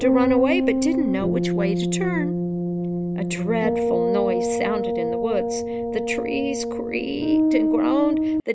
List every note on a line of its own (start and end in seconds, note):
0.00 1.20 C4
1.21 3.61 F3
3.61 7.21 A#3
7.21 8.40 D#4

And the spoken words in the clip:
to run away, but didn't know which way to turn. A dreadful noise sounded in the woods. The trees creaked and groaned. The